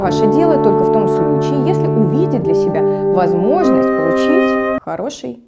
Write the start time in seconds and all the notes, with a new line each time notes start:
0.00 D3 A3 F#4 D5
2.40 G3 D4 G4
3.59 C4 D#5